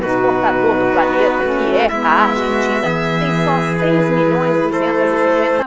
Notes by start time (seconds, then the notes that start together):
0.00 B2 D#4 F#4 B4
0.93 B3
1.42 A3 C#4
1.87 G#3 B3 E4 E5
2.36 F#4
2.83 E3 G#4
3.77 E4 B4
4.69 A3 A4 C5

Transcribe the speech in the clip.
exportador do planeta, que é a Argentina, tem só 6 milhões 250